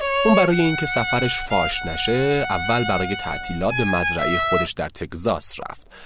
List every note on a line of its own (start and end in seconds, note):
0.00 0.49 C#5
0.49 1.47 F#5
1.49 1.72 F5
1.72 3.69 F#5
3.69 4.17 G#5
4.17 4.67 E5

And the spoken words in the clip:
اون برای اینکه سفرش فاش نشه اول برای تعطیلات به مزرعه خودش در تگزاس رفت.